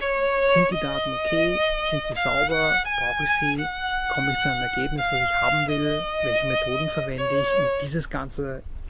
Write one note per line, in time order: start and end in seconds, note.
0.00 0.71 C#5
0.71 2.14 D#5
2.15 2.50 F5
2.50 2.84 F#5
2.84 3.56 G#5
3.58 4.97 F#5
4.97 5.68 F5
5.68 7.11 D#5
7.17 7.89 C#5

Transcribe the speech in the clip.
sind die Daten okay? Sind sie sauber? Brauche ich sie? Komme ich zu einem Ergebnis, was ich haben will? Welche Methoden verwende ich? Und dieses ganze